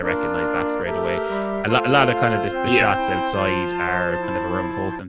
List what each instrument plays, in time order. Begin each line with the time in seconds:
0.00 bassoon A#3, clarinet D4, oboe F4, flute D5
0.84 bassoon A3, clarinet G4, oboe A#4, flute E5
1.28 bassoon G3
1.65 bassoon A3, clarinet F4, oboe C5, flute F5
2.49 bassoon C4, flute G5
2.93 clarinet E4
3.33 bassoon F3, clarinet F4, flute A5
4.18 clarinet E4